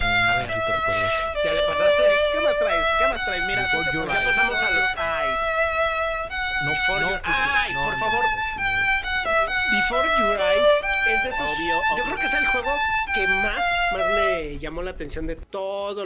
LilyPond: \new Staff \with { instrumentName = "violin" } { \time 4/4 \tempo 4 = 133 f''4 e''2 d''4~ | d''2 e''4 fis''4~ | fis''4 g''4 fis''4 e''4~ | e''2 fis''2 |
gis''4 a''2 g''4 | fis''8 e''8 fis''4 e''4 d''4 | g''4 a''2 g''4 | a''4 g''4 f''4 e''4 | }